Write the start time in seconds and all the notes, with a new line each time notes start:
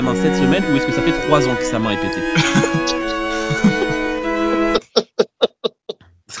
0.00 F#3 C#4 A#4 F#5
0.59 B3 D#4 B4
0.89 C#4 E4
1.20 D#4 F#4
1.53 B3 D#4
1.79 E4 G#5
2.12 D#4
2.39 C#4 C#5
2.70 B3
3.00 A3 F#5
3.59 D#4 B4
4.22 G#3 E4 E5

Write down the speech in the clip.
main cette semaine ou est-ce que ça fait trois ans que sa main est pétée? Parce